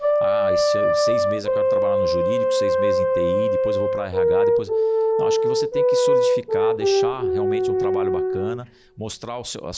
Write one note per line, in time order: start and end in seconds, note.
0.00 1.43 D5
1.44 4.11 C5
4.12 4.66 A#4
4.67 5.72 A4
5.72 6.43 B4
6.48 6.79 A4
6.79 7.15 G4
7.18 8.61 F#4